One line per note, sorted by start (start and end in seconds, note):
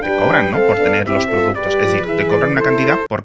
0.00 0.54 G3
0.00 0.51 D4
0.00 0.53 B4
0.00 0.53 G5
0.51 0.78 A3
0.51 0.76 C4
0.51 1.04 A4
0.51 1.04 F5
0.76 1.04 B3
0.76 1.01 D4
1.03 1.56 C4
1.03 1.29 E4
1.03 1.28 G4
1.03 1.54 E5
1.28 1.55 F4
1.28 1.53 A4
1.54 1.81 G3
1.54 2.02 G4
1.54 2.57 B4
1.54 2.05 D5
1.82 2.05 F3
2.02 2.53 E3
2.02 2.52 G#4
2.02 2.30 E5
2.30 2.55 D5
2.53 3.04 A3
2.53 3.05 E4
2.53 3.06 A4
2.53 3.06 C5